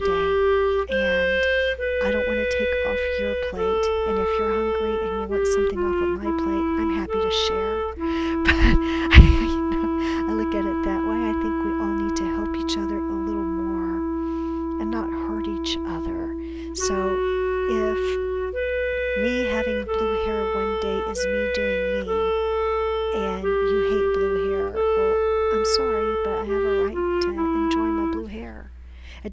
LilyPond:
\new Staff \with { instrumentName = "clarinet" } { \time 4/4 \tempo 4 = 68 g'4 c''4 b'2 | a'2 g'8 f'8 e'4 | a'4 e'2.~ | e'1~ |
e'2. fis'4~ | fis'4 b'4. a'4. | b'4 a'4. g'4. | a'2 g'8 f'8 e'4 | }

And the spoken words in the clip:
day. And I don't want to take off your plate. And if you're hungry and you want something off of my plate, I'm happy to share. But I, you know, I look at it that way. I think we all need to help each other a little more and not hurt each other. So if me having blue hair one day is me doing me and you hate blue hair, well, I'm sorry, but I have a right to enjoy my blue hair. It